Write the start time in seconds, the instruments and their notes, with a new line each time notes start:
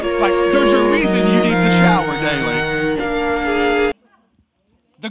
0.00 cello A#3, viola F4, violin A#4 C#5
0.52 cello G#3
1.01 cello F#3, viola D#4, violin D#5
1.48 cello F3, violin F5
1.98 cello D#3, violin F#5
2.95 cello A#3, viola D4, violin F5
3.44 violin G#4